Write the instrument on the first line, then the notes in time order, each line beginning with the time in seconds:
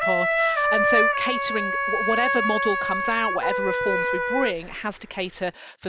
trumpet
0.00 E5
0.56 D5
1.13 C#5
3.41 B4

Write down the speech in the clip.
part. And so, catering, whatever model comes out, whatever reforms we bring, has to cater for